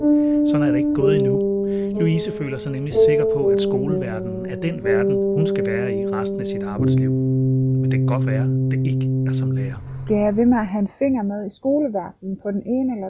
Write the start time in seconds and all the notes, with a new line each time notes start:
0.00 D4
0.99 G3
1.94 G#3
2.93 A3
3.41 G3
3.86 F#3
4.82 G3
6.78 C3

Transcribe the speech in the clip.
Sådan er det ikke gået endnu. Louise føler sig nemlig sikker på, at skoleverdenen er den verden, hun skal være i resten af sit arbejdsliv men det kan godt være, det ikke er som lærer. Det jeg ved med at have en finger med i skoleverdenen på den ene eller